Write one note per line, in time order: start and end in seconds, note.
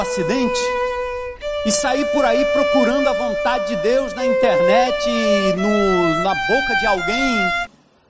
0.00 1.37 B4
1.41 4.18 D5
4.18 4.86 C5
4.86 5.56 D5
5.57 6.27 E5
6.28 6.97 G5
6.97 7.66 F5